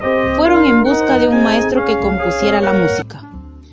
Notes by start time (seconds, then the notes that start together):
0.00 C4 G4 C5 D#5
0.43 D4 F4 A#4 F5
0.84 D#4 F#5
1.30 C4 G#4 G#5
1.74 C#4 F5
2.16 G#4 C#5
2.39 C4
2.59 A#3 A#4 F#5